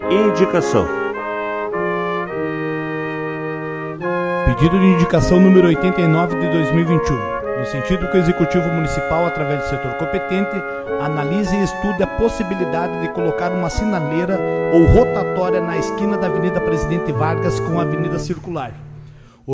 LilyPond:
<<
  \new Staff \with { instrumentName = "trumpet" } { \time 4/4 \tempo 4 = 105 gis'4. ais'8 c''4 d''4 | dis''2. gis''4 | cis''4 dis''4 f''4 dis''4 | cis''4 dis''4 f''2~ |
f''2. fis''4 | a''4 gis''2 fis''4~ | fis''4 e''2 cis''4 | d''2 cis''4 d''4 | }
  \new Staff \with { instrumentName = "horn" } { \time 4/4 dis'4 f'8 g'8 gis'2 | ais'2. c''4 | ais'4 gis'2. | ais'8 cis''4 c''8 cis''2~ |
cis''1~ | cis''2 gis'4 cis''4 | b'4 gis'2 e'4 | fis'4 e'8 fis'8 g'4 fis'4 | }
  \new Staff \with { instrumentName = "trombone" } { \time 4/4 c'4 cis'4 dis'4 f'4 | g'2. f'4~ | f'4 dis'4 cis'4 dis'4 | f'4 gis'2.~ |
gis'2. cis'4 | fis'4 e'2. | dis'4 b2 a4~ | a1 | }
  \new Staff \with { instrumentName = "tuba" } { \time 4/4 gis2. f4 | dis2. f4 | ais4 c'4 cis'4 c'4 | ais4 gis4 cis'2~ |
cis'2. a8 gis8 | fis4 cis'4 b4 a4 | b4 e2 a8 g8 | fis8 g8 a4 a,4 d4 | }
>>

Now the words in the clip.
indicação. Pedido de indicação número 89 de 2021. No sentido que o Executivo Municipal, através do setor competente, analise e estude a possibilidade de colocar uma sinaleira ou rotatória na esquina da Avenida Presidente Vargas com a Avenida Circular. O